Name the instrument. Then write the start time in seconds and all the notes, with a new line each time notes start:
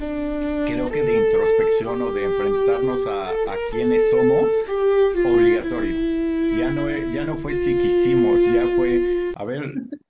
viola
0.00 D4
0.90 A4
1.84 G4
3.26 A4
3.50 A#4
3.72 A4
4.67 G4
5.13 F4
5.62 E4
7.47 F4